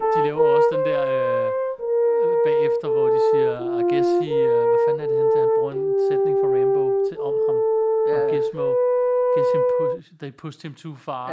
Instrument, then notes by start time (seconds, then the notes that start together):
horn
0.00 A4
0.36 A#4
0.71 C5
1.79 A#4
2.83 A4
3.59 F4
4.27 A#4
4.98 A4
5.71 G4
7.14 A4
8.55 B4